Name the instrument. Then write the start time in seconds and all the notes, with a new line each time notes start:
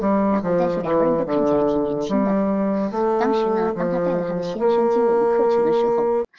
bassoon
0.00 G3
0.42 F3
0.83 E3
1.25 D3
2.08 G3
2.91 A3
3.74 F3
4.58 A#3